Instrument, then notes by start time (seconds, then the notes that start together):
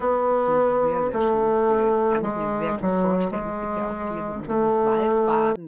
bassoon
0.00 B3
1.12 A3
2.22 G#3
2.82 F#3
3.30 G#3
4.47 A3